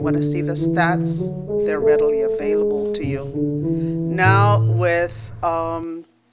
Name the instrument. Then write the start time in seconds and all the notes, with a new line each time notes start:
tuba
0.00 D3
0.57 E3
1.18 F#3
1.47 G#3
1.80 A3
2.40 G#3
3.02 C#3
3.33 D3
3.61 E3
4.23 A2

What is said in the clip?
want to see the stats, they're readily available to you. Now, with um,